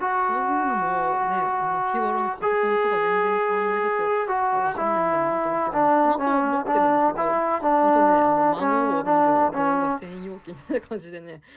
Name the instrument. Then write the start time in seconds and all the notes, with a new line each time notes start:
trombone
0.00 F#4
2.42 G#4
4.27 F#4
4.76 E4
5.73 D4
6.18 C#4
6.66 D4
7.16 E4
7.62 D4
8.57 C#4
9.04 D4
9.53 C#4